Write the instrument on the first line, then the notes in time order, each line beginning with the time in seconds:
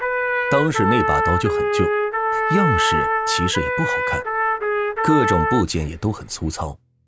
trumpet
0.00 B4
0.74 A4
1.43 G#4
2.12 A4
3.53 B4
4.25 A4
4.61 G#4
4.96 A4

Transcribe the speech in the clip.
当时那把刀就很旧，样式其实也不好看，各种部件也都很粗糙，